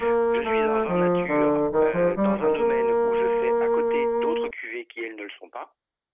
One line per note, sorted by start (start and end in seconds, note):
0.00 0.43 A#3
0.44 0.86 A3
0.87 1.27 F3
1.27 1.69 D3
1.72 1.92 D#3
1.92 2.14 F3
2.16 2.37 G3
2.40 2.57 D#3
2.57 4.50 A#3